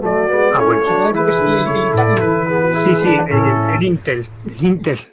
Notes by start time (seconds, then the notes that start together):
0.00 F#3 A3 F#4 D5
0.27 G#3 B3
0.56 A3 C#4 E4 C#5
0.85 D4 F#4
1.09 E3 E4 G#4 B4
1.38 D3
1.65 C#3 A4 C#5
1.92 A2 D5
2.19 E3 B4
2.47 B3 G#4
2.62 F#4
2.72 E4 G#4
3.04 D4
3.29 A2 C#4 E4 A4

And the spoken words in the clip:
Ah, bueno. ¿Os acordáis lo que es el, el Itanium? Sí, sí, el, Intel. El Intel.